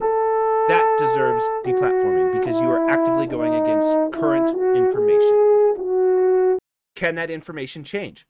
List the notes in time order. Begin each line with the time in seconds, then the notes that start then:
0.00 A4
1.64 F#4
2.45 E4
3.29 D#4
4.13 E4
4.53 F#4
4.93 G#4
5.78 F#4